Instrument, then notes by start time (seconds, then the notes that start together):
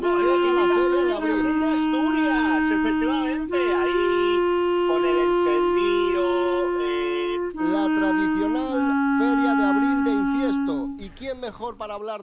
clarinet
0.00 F4
1.17 D#4
3.48 F4
7.53 D#4
8.67 C#4